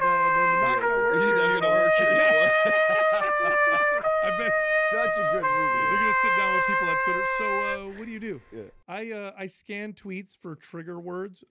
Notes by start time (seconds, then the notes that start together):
0.00 C5
0.81 A#4
1.60 D#5
3.20 D5
4.03 D#5
5.42 C5